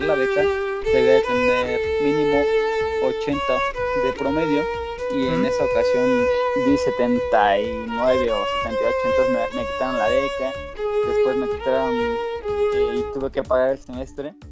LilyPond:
\new Staff \with { instrumentName = "violin" } { \time 4/4 \tempo 4 = 145 g'2 a'4 b'4 | a'1 | cis''4 b'4 ais'2 | b'1~ |
b'2. ais'8 c''8 | cis''4 c''2 cis''4~ | cis''2 gis'2 | ais'2 gis'2 | }